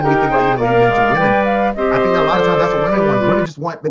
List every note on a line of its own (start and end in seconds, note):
0.00 0.58 D#4
0.00 0.29 G4
0.00 0.30 A#4
0.00 0.58 G5
0.29 0.58 G#4
0.29 0.56 C5
0.56 0.87 A#3
0.56 1.16 A#4
0.56 1.71 D5
0.56 1.15 F5
0.88 1.17 G#3
1.15 1.75 G3
1.15 1.74 B4
1.15 1.44 G5
1.44 1.73 F5
1.74 2.32 C4
1.74 2.33 G4
1.74 2.90 C5
1.74 2.30 D#5
2.30 2.89 F3
2.30 2.90 A4
2.30 3.45 D5
2.90 3.46 G3
2.90 3.18 G4
2.90 3.46 B4
3.18 3.46 F4